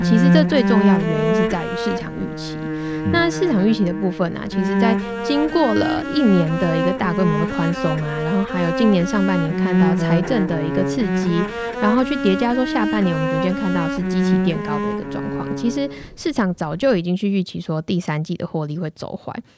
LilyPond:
\new Staff \with { instrumentName = "cello" } { \time 4/4 \tempo 4 = 120 f4 g4 a4 ais4 | dis1~ | dis4 g4 ais4 dis'4 | cis'4 c'4 gis4 cis'8 c'8 |
ais4 c'4 cis'4 fis4 | e8 dis8 cis4 fis8 gis8 ais8 b8 | cis'4 dis'4 c'4 cis'4 | fis4 gis4 cis2 | }